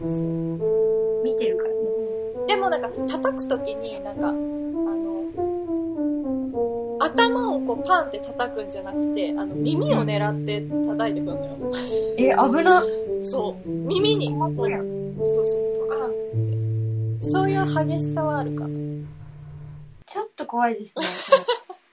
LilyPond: \new Staff \with { instrumentName = "tuba" } { \time 4/4 \tempo 4 = 101 e4 a2. | b4 c'4 cis'4 d'4 | e'4 f'8 e'8 d'8 c'8 ais4 | c'4 cis'2 d'4 |
d2 d'4 cis'8 b8 | a8 g4 a8 g8 fis8 e8 d8~ | d8 g4 a2 a,8~ | a,4 d2. | }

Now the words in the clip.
そう。見てるからね。うん。でもなんか叩く時になんかあの頭をこうパンって叩くんじゃなくてあの耳を狙って叩いてくるのよ、え危なそう。耳にもうそうそうバーンって。そういう激しさはあるかちょっと怖いですね。